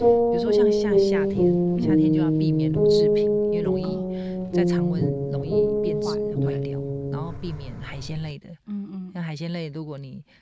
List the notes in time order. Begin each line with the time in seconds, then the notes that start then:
0.00 A#3
0.45 G#3
0.90 G3
1.36 F3
1.83 D#3
2.75 G#3
3.63 F#3
4.52 F3
5.00 C#3
5.50 G#3
6.35 C#3